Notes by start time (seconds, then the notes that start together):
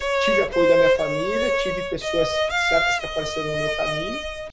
0.00 C#5
0.51 C5
0.97 C#5
2.01 D#5
2.50 F5
2.99 D#5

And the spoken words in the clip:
tive apoio da minha família, tive pessoas certas que apareceram no meu caminho